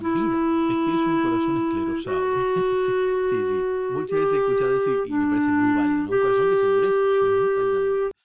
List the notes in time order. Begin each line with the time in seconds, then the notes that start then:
0.00 E4
2.04 F#4
4.07 G4
5.08 D4
6.08 G4